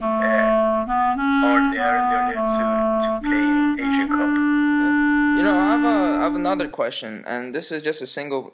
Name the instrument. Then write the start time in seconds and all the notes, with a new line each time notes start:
clarinet
0.00 A3
0.86 B3
1.15 C#4
1.76 B3
2.33 A3
3.21 D4
3.77 C#4
4.06 D4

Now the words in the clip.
uh, are there and they're there to, to play in Asian Cup. Yeah. You know, I have a I have another question, and this is just a single